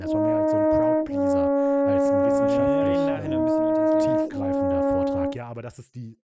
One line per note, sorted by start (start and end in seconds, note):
0.00 1.06 D#4
1.06 3.20 C#4
3.22 4.30 D#4
4.31 5.37 C#4